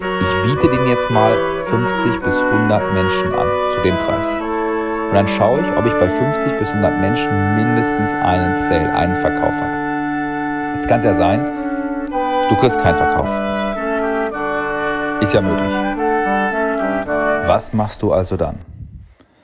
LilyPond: <<
  \new Staff \with { instrumentName = "flute" } { \time 4/4 \tempo 4 = 109 cis''4 d''4 cis''2 | b'4 cis''4 d''4 e''4 | cis''2 d''4 e''4 | fis''1~ |
fis''1~ | fis''2 g''4 fis''4 | e''2 d''2 | e''8 fis''16 g''16 fis''4 e''4 d''4 | }
  \new Staff \with { instrumentName = "oboe" } { \time 4/4 ais'4 b'2 ais'4 | fis'4 ais'4 b'2 | a'1~ | a'1~ |
a'1~ | a'2 b'4 fis'4 | b'4 a'8 g'8 fis'2 | b'4 a'4. g'8 fis'4 | }
  \new Staff \with { instrumentName = "clarinet" } { \time 4/4 fis'2 g'4 fis'8 e'8 | d'4 fis'2 e'4~ | e'2 d'4. cis'8 | d'1~ |
d'1~ | d'1~ | d'4 cis'4 d'2~ | d'2 cis'4 a4 | }
  \new Staff \with { instrumentName = "bassoon" } { \time 4/4 fis4 b4 e4 fis4 | b,4 fis4 b4 gis4 | a4. g8 fis8 d8 a4 | d1~ |
d1 | d'4 cis'4 b4 a4 | g4 a4 d2 | g4 a8 g8 a8 g,8 d4 | }
>>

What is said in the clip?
Ich biete den jetzt mal 50 bis 100 Menschen an, zu dem Preis. Und dann schaue ich, ob ich bei 50 bis 100 Menschen mindestens einen Sale, einen Verkauf habe. Jetzt kann es ja sein, du kriegst keinen Verkauf. Ist ja möglich. Was machst du also dann?